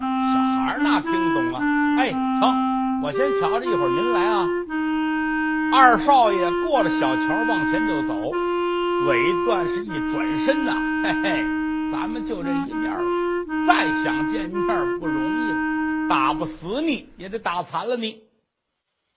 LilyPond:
\new Staff \with { instrumentName = "clarinet" } { \time 4/4 \tempo 4 = 116 c'4. d'8 e'4 d'4 | c'2 g'4 f'4~ | f'4 dis'2. | f'4 dis'2. |
f'2. dis'4~ | dis'1 | cis'8 dis'8 f'4 dis'2 | f'4 dis'2. | }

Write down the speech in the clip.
小孩那听不懂啊？哎，成，我先瞧着，一会儿您来啊。二少爷过了小桥，往前就走。尾段是一转身呐，嘿嘿，咱们就这一面了，再想见面不容易了。打不死你也得打残了你。